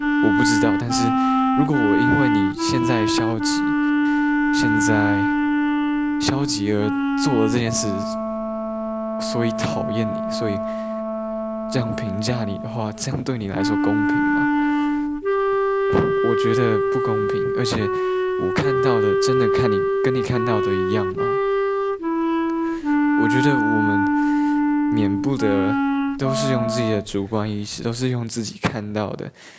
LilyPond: \new Staff \with { instrumentName = "clarinet" } { \time 4/4 \tempo 4 = 71 d'4 c'4 d'4 e'4 | d'1 | cis'4 a2.~ | a1 |
d'2 g'2~ | g'4 fis'4 g'2 | fis'4 g'4 e'4 d'4~ | d'2 cis'4 a4 | }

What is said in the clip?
我不知道。但是如果我因为你现在消极，现在消极而做了这件事，所以讨厌你，所以这样评价你的话，这样对你来说公平吗？我觉得不公平。而且我看到的，真的看你跟你看到的一样吗？我觉得我们。免不得都是用自己的主观意识，都是用自己看到的